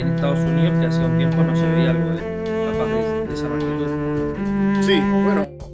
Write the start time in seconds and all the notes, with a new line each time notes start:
0.00 E3
2.19 A3
3.25 D3
4.36 G3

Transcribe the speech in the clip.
en Estados Unidos, que hacía un tiempo no se veía algo capaz de, esa magnitud. Sí, bueno,